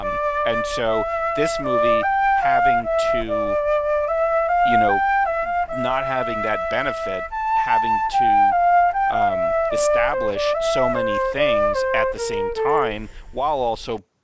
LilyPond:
\new Staff \with { instrumentName = "flute" } { \time 4/4 \tempo 4 = 148 d''2 e''2 | d''4 g''4 f''4 e''4 | d''2 e''4 f''4 | g''4 e''8 f''8 e''2~ |
e''2 a''2 | g''4 f''4 g''8 f''8 e''4 | d''4 c''8 d''8 e''4 c''4 | d''4 c''4 ais'4 a'4 | }